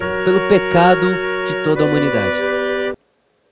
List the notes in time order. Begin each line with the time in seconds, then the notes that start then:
0.00 F#3 F#4 A#4 C#5
1.75 B3 B4 D5
2.36 G4